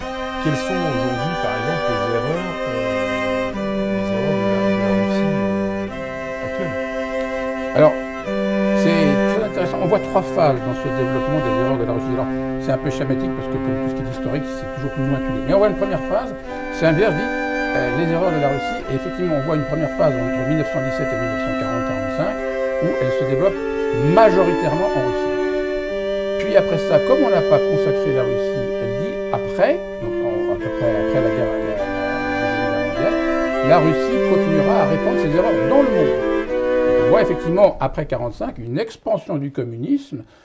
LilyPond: <<
  \new Staff \with { instrumentName = "violin" } { \time 4/4 \tempo 4 = 51 g''2 dis''4 d''4~ | d''4 e''2 d''4 | e''1~ | e''2 g''4. f''8 |
e''1 | a''2 ais''2~ | ais''2. g''4 | e''4 d''4 c''4 b'4 | }
  \new Staff \with { instrumentName = "violin" } { \time 4/4 dis''4 d''4 c''4 b'4~ | b'4 c''2 b'4 | c''4 g'2.~ | g'1~ |
g'2. c''4 | a'4 d''2.~ | d''2 c''4 d''4~ | d''8 c''4 b'4 a'16 g'16 fis'4 | }
  \new Staff \with { instrumentName = "viola" } { \time 4/4 c''4 g'2.~ | g'1~ | g'4 c'2.~ | c'2 d'2 |
c'2. g'4~ | g'8 e'8 fis'4 g'2~ | g'4. f'8 e'4 d'4 | e'8 g'4~ g'16 f'16 e'8 fis'16 e'16 dis'4 | }
  \new Staff \with { instrumentName = "cello" } { \time 4/4 c'4 b4 c'4 g4~ | g4 c'2 g4 | c4 c'4 c2 | c'2 b2 |
c'1 | cis'4 d'4 g2~ | g2 a4 b4 | c'4 g4 a4 b4 | }
>>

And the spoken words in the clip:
Quelles sont aujourd'hui, par exemple, les erreurs, euh, les erreurs de la, de la Russie euh, actuelle? Alors, c'est très intéressant. On voit trois phases dans ce développement des erreurs de la Russie. Alors, c'est un peu schématique parce que, comme tout ce qui est historique, c'est toujours plus ou moins tué. Mais on voit une première phase. Saint-Vierge dit euh, les erreurs de la Russie. Et effectivement, on voit une première phase entre 1917 et 1940-45 où elle se développe majoritairement en Russie. Puis après ça, comme on n'a pas consacré la Russie, elle dit après, donc à peu près après la, Deuxième Guerre mondiale, la Russie continuera à répandre ses erreurs dans le monde. Donc on voit effectivement, après 1945, une expansion du communisme,